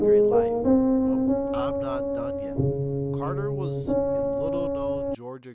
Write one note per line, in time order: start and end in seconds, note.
0.00 0.31 G#3
0.31 0.63 A#3
0.64 1.27 C4
1.27 2.56 C#4
2.57 3.87 C#3
3.87 5.15 C#4